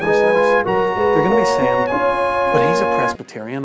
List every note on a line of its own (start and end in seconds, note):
0.00 0.63 G#3
0.00 0.34 D#4
0.00 0.64 B4
0.00 0.62 G#5
0.34 0.64 F4
0.64 0.95 F#3
0.64 1.89 F#4
0.64 0.95 A#4
0.64 1.87 A#5
0.95 1.27 G#3
0.95 1.28 B4
1.28 1.58 A#3
1.28 3.15 C#5
1.58 1.90 B3
1.87 2.52 C#4
1.87 3.15 F4
1.87 3.12 G#5
2.52 3.14 A#3